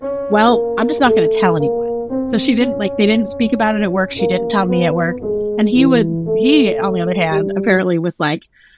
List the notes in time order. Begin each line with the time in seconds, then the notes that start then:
0.01 C#4
0.50 A#3
1.06 A3
1.57 A#3
2.09 C4
2.59 C#4
4.19 A#3
4.68 B3
5.22 G#3
5.75 E3
6.25 A3
7.29 G3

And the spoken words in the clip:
Well, I'm just not gonna tell anyone. So she didn't like they didn't speak about it at work. She didn't tell me at work. And he would he, on the other hand, apparently was like,